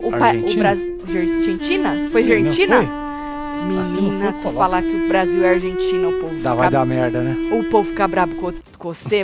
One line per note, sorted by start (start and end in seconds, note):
0.00 1.05 F4
1.07 1.59 E4
1.59 2.10 D4
2.10 2.61 E4
2.61 4.70 D4
4.70 5.21 E4
5.21 5.60 F4
5.60 6.25 F#4
6.27 8.61 E4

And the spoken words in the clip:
O, pa- o Argentina? Brasil. Argentina? Foi Sim, Argentina? foi? Menina, for, tu coloca. falar que o Brasil é Argentina, o povo Dá, fica vai dar merda, né? o povo ficar brabo com, com você.